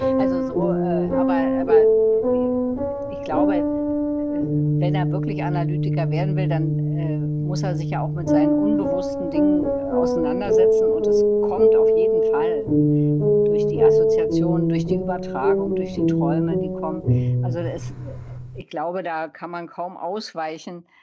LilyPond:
\new Staff \with { instrumentName = "tuba" } { \time 4/4 \tempo 4 = 109 c'4 f4 c'4 a4 | b4 cis'4 d'2 | d1~ | d2. d'4 |
cis'4 d'8 cis'8 b4 a4 | gis4 a2 d4 | gis4 a4 e4 fis4 | g8 fis8 e4 fis4 b,4 | }